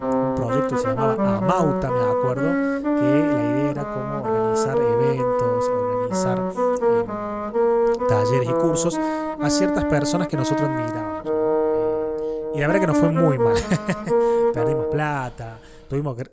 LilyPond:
\new Staff \with { instrumentName = "bassoon" } { \time 4/4 \tempo 4 = 128 c4 c'8 b16 c'16 a8 g8 fis4 | b4 cis'4 d'2 | gis4 a4 ais4 b4~ | b4 fis4 b8 ais8 gis4 |
ais4 b4 e4 dis'4 | d'2 dis'2 | dis2. dis'8 d'8 | c'8 ais8 gis4 ais4 dis4 | }